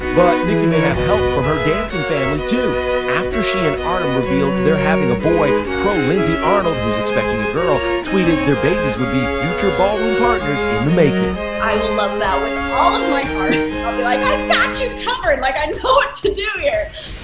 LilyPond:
<<
  \new Staff \with { instrumentName = "violin" } { \time 4/4 \tempo 4 = 127 b'4. cis''8 dis''4 e''4 | fis''8 e''8 dis''2 e''4 | dis''4 cis''2 b'4 | fis''4 e''4 dis''4 gis''4 |
ais''4 gis''2 f''4~ | f''4 fis''4 f''4 dis''4~ | dis''2 f''2 | g''4 gis''2. | }
  \new Staff \with { instrumentName = "violin" } { \time 4/4 fis'4 gis'8 ais'8 b'2 | cis''4 b'2 cis''4 | b'2 ais'4 gis'4 | fis'8 gis'4 ais'8 c''2 |
cis''4 dis''8 cis''8 c''4 cis''4~ | cis''1 | c''2 cis''4. c''8 | ais'4 c''2. | }
  \new Staff \with { instrumentName = "viola" } { \time 4/4 dis'4 e'4 fis'4 gis'4 | fis'1~ | fis'2. dis'4 | cis'8 dis'8 e'8 fis'8 gis'2 |
fis'8 f'8 dis'4 gis'2~ | gis'4 fis'4 gis'4 ais'4 | gis'2. cis'4 | dis'1 | }
  \new Staff \with { instrumentName = "cello" } { \time 4/4 b4 e4 b4 ais8 gis8 | ais4 b2 ais4 | b4 fis2 gis4 | ais8 c'8 cis'4 gis2 |
ais4 c'4 ais8 gis8 cis'4 | b4 ais4 gis4 fis4 | gis2 cis'4 ais4 | dis4 gis2. | }
>>